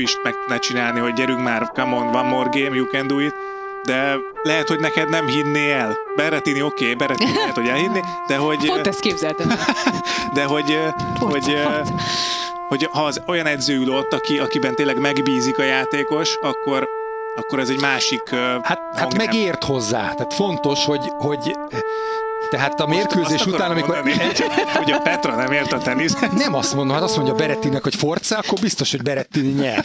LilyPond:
\new Staff \with { instrumentName = "trombone" } { \time 4/4 \tempo 4 = 69 g'4 e'4 d'4 g'4~ | g'4 a'2 g'4 | f'2 g'4 f'4~ | f'2. e'4 |
a'1~ | a'4 e'2 d'4~ | d'4 a'4 d'4 e'4 | d'2 cis'4 a4 | }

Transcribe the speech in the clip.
is meg tudná csinálni, hogy gyerünk már, come on, one more game, you can do it, de lehet, hogy neked nem hinné el. Beretini oké, okay, Beretini lehet, hogy elhinni, de hogy... Pont ezt képzeltem el. De hogy, hogy, hogy ha az olyan edző ül ott, aki, akiben tényleg megbízik a játékos, akkor, akkor ez egy másik Hát, hát megért hozzá. Tehát fontos, hogy, hogy Tehát a mérkőzés után, amikor... Mondani, hogy a Petra nem ért a tenisz. Nem azt mondom, hát azt mondja Berettinek, hogy Forca, akkor biztos, hogy Berettini nyer.